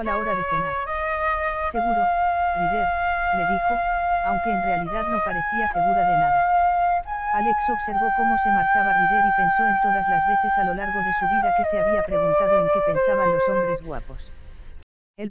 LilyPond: \new Staff \with { instrumentName = "flute" } { \time 4/4 \tempo 4 = 139 cis''2 dis''2 | f''1~ | f''2.~ f''16 dis''8.~ | dis''16 gis''4 f''2~ f''8.~ |
f''16 gis''2 g''4.~ g''16~ | g''1~ | g''4 gis''4 g''8 f''8 dis''4 | d''2 c''2 | }